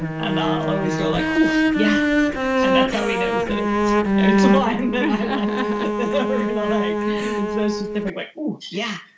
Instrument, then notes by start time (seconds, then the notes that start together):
cello
0.00 D#3
1.16 D#4
1.74 D4
2.34 C4
2.89 A#3
3.48 G#3
4.05 G3
4.60 G#3